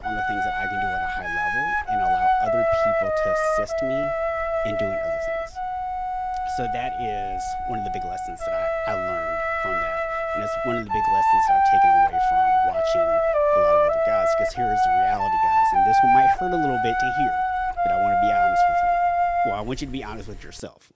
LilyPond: \new Staff \with { instrumentName = "flute" } { \time 4/4 \tempo 4 = 98 fis''2 gis''4 fis''4 | e''4 dis''4 e''2~ | e''4 fis''2.~ | fis''4.~ fis''16 e''2~ e''16~ |
e''4.~ e''16 a''4 g''4 fis''16~ | fis''8. e''4 d''4 e''4 fis''16~ | fis''8. a''4 g''4 fis''4~ fis''16~ | fis''4 f''2. | }